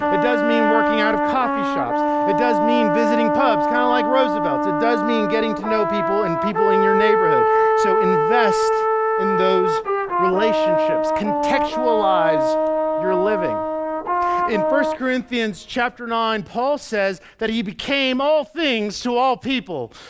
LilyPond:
\new Staff \with { instrumentName = "trombone" } { \time 4/4 \tempo 4 = 128 d'2. cis'4 | d'1~ | d'1 | e'2 a'2~ |
a'1~ | a'4 g'8 f'8 dis'2 | d'4 dis'2.~ | dis'2 f'4 dis'4 | }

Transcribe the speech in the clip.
It does mean working out of coffee shops. It does mean visiting pubs, kind of like Roosevelt's. It does mean getting to know people and people in your neighborhood. So invest in those relationships, contextualize your living. In 1 Corinthians chapter 9, Paul says that he became all things to all people.